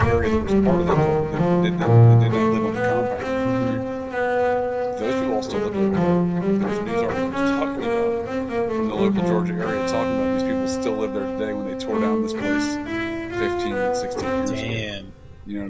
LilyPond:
\new Staff \with { instrumentName = "double bass" } { \time 4/4 \tempo 4 = 131 ais8 a8 g8 f8 dis4 f4 | ais,4 a4 b4 c'4~ | c'4 b2 c'4 | gis8 g8 f4 g8 gis8 ais8 c'8 |
cis'4 ais4 c'8 ais8 a8 g8 | f4 c'2.~ | c'2 a4 d'4 | e'4 f'4 b4 c'4 | }